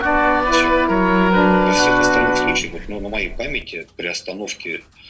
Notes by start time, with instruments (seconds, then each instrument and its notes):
0.00 cello B3, saxophone D4, oboe F#4 D5
0.44 saxophone E4, oboe B4
0.88 cello F#3, oboe A#4 C#5
1.31 saxophone D4, oboe B4
1.74 cello B2, oboe F#4